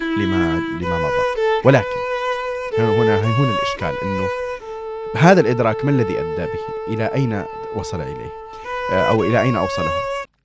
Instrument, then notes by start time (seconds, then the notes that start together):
violin
0.00 E4
0.82 B4
1.35 A4
1.63 B4
2.71 A4
3.23 C#5
3.79 B4
4.59 A4
8.64 B4
9.18 C#5